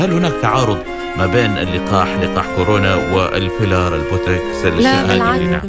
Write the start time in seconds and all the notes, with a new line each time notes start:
0.00 C4 D#4 G#4 D#5
0.44 F#4
0.82 C#4 F4 F5
1.62 G3 A#4 D#5
2.41 A3 C4 C5 F5
3.19 A#3 F4 A#4 C#5
4.40 G#3
4.79 F#3 F#4
5.20 F3 C5